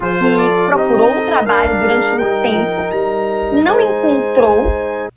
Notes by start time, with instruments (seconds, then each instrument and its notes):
0.00 tuba F3, trombone F4, horn G#4, trumpet C5
0.20 horn A4
0.37 trumpet D5
0.71 tuba C4, trombone D#4, horn G4, trumpet D#5
1.12 horn A4
1.45 tuba A#3, trombone D4, horn A#4, trumpet F5
1.84 tuba G#3
2.18 tuba G3, trombone D#4, trumpet G5
2.52 tuba F3
2.91 tuba G3, trumpet A#5
3.65 tuba G#3, horn C5, trumpet G#5